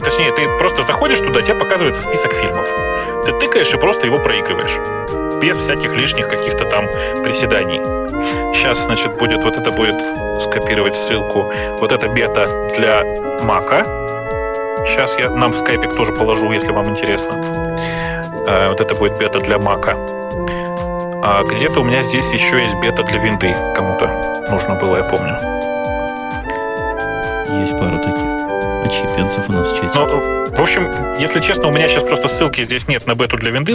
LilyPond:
<<
  \new Staff \with { instrumentName = "trumpet" } { \time 4/4 \tempo 4 = 59 d''4 dis''4 f''8 dis''8 d''4~ | d''4 dis''2. | f''4 g''4 gis''2 | dis''4 e''2 fis''4 |
gis''2 a''2~ | a''4 ais''4 a''4 g''4 | fis''4 g''4 a''8 g''8 fis''4 | g''4 fis''8 e''8 fis''8 e''8 d''8 e''8 | }
  \new Staff \with { instrumentName = "horn" } { \time 4/4 ais'2 c''4 ais'4~ | ais'2 c''2 | ais'2 c''2~ | c''4 cis''2 b'4~ |
b'2 c''2~ | c''2. cis''4 | d''2 a'2 | b'4 a'8 g'8 fis'2 | }
  \new Staff \with { instrumentName = "trombone" } { \time 4/4 f'4 g'4 f'4. g'8 | gis'4 g'4 gis'2 | f'4 dis'2. | gis'2 a'4 fis'4 |
e'1 | f'4 g'4 f'8 e'8 d'4 | cis'4 d'4 e'4 d'4~ | d'4 c'4 cis'4 b4 | }
  \new Staff \with { instrumentName = "tuba" } { \time 4/4 ais4 g4 a4 ais4~ | ais4 dis4 gis8 ais8 c'4 | d'4 dis'4 gis2~ | gis4 cis'2 dis'4 |
e'4 e4 a4 g4 | f4 e4 f4 ais4~ | ais4 b4 cis'4 d'4 | g4 a4 ais4 b4 | }
>>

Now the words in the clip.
точнее, ты просто заходишь туда, тебе показывается список фильмов. Ты тыкаешь и просто его проигрываешь. Без всяких лишних каких-то там приседаний. Сейчас, значит, будет, вот это будет скопировать ссылку. Вот это бета для Мака. Сейчас я нам в скайпик тоже положу, если вам интересно. Э, вот это будет бета для Мака. А где-то у меня здесь еще есть бета для винды. Кому-то нужно было, я помню. Есть пару таких. А чипенцев у нас в чате. Ну, В общем, если честно, у меня сейчас просто ссылки здесь нет на бету для винды,